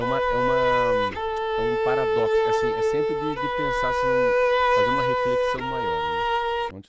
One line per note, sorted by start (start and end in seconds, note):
0.00 1.11 B4
1.14 3.35 A4
3.35 5.58 B4
5.59 6.70 A#4